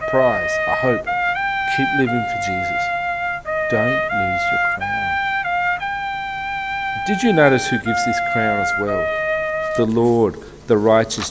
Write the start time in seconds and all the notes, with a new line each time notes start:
0.00 D#5
1.06 F5
1.35 G5
2.06 F5
3.44 D#5
4.09 F5
4.80 G5
5.44 F5
5.79 G5
7.84 F5
8.86 D#5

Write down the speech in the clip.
prize, a hope. Keep living for Jesus. Don't lose your crown. Did you notice who gives this crown as well? The Lord, the righteous